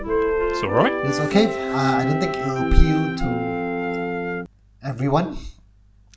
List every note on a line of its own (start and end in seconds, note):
0.00 0.65 A3
0.00 0.32 E4
0.06 0.68 A4
0.06 0.67 C5
0.36 0.68 F4
0.65 1.28 B3
0.65 1.00 E4
0.65 3.21 G4
0.65 1.30 D5
1.02 1.32 D4
1.31 2.57 C4
1.31 4.46 C4
1.31 2.55 E5
2.55 3.20 E3
2.55 3.18 G5
3.19 4.46 F3
3.19 4.46 A4
3.19 4.45 F5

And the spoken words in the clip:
it's all right. It's okay. Uh, I don't think it'll appeal to everyone.